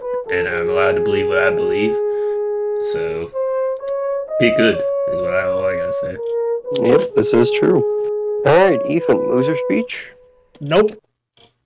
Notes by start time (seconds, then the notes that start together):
0.00 B4
0.26 A4
0.48 G#4
3.32 C5
3.79 C#5
4.27 D#5
4.73 C#5
6.15 A#4
6.64 B4
7.10 G#4
8.50 C#5
8.97 B4